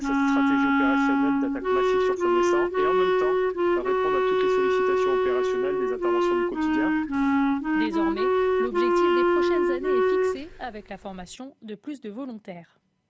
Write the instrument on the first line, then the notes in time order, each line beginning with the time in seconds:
clarinet
0.00 C#4
1.61 F#4
2.17 F4
2.70 F#4
3.54 F4
3.81 F#4
5.98 F4
6.51 D#4
7.06 C#4
7.60 D#4
7.89 E4
8.14 F#4
8.71 F4
9.80 F#4